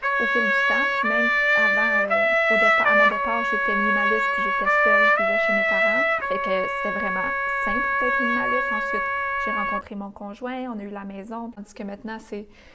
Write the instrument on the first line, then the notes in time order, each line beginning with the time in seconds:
trumpet
0.02 C#5
1.03 D5
2.09 E5
2.84 D5
3.10 C#5
4.65 D5
5.16 E5
6.21 C#5